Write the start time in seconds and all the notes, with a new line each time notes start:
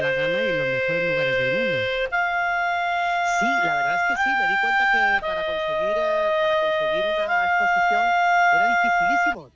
0.00 C5
2.11 F5
4.16 G5
5.21 D#5
7.27 F5